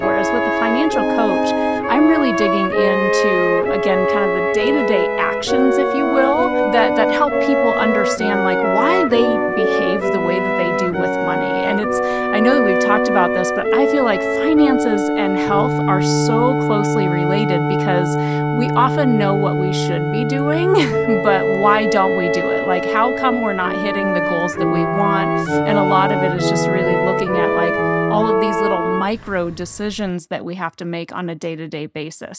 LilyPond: <<
  \new Staff \with { instrumentName = "trumpet" } { \time 4/4 \tempo 4 = 66 cis''4 gis''4 cis''4 dis''4 | e''2 fis''2 | e''4 fis''8 e''8 d''4 e''4 | fis''4 d''2 e''4 |
fis''1~ | fis''2. e''4~ | e''2 d''4 cis''4 | fis''4 e''4 d''4 cis''4 | }
  \new Staff \with { instrumentName = "saxophone" } { \time 4/4 gis'2~ gis'8 cis''8 c''4 | cis''4 b'4 cis''4 b'4 | cis''4 ais'4 fis'4 b'4 | ais'4 fis'2 a'4~ |
a'1~ | a'1~ | a'2. g'4 | a'4 gis'8 a'8 b'8 gis'8 a'4 | }
  \new Staff \with { instrumentName = "horn" } { \time 4/4 e'4 dis'4 e'4 gis'4~ | gis'2 fis'8 e'8 d'4 | cis'8 b8 cis'4 d'8 cis'8 b4 | cis'4 b2 cis'4 |
d'1~ | d'2. cis'4~ | cis'2 d'4 e'4 | d'8 cis'8 b4 e'2 | }
  \new Staff \with { instrumentName = "tuba" } { \time 4/4 cis'4 c'4 cis'4 gis4 | cis'4 gis4 ais4 b4 | ais4 fis4 b8 a8 g4 | fis4 b2 a4 |
d'4 d2.~ | d2. a4~ | a2 fis4 e4 | d4 e8 fis8 gis8 e8 a4 | }
>>